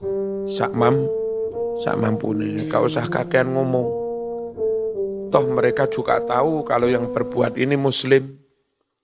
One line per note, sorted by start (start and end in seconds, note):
0.01 0.76 G3
0.76 1.52 A3
1.52 2.25 A#3
2.25 3.01 D#3
3.02 3.78 F3
3.79 4.55 A#3
4.57 4.94 A3
4.94 5.32 G3
5.32 6.07 A3
6.07 6.83 A#3
6.84 7.56 B3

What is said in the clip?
Sak mam, sak mampune. Gak usah kakean ngomong. Toh mereka juga tahu kalau yang berbuat ini muslim.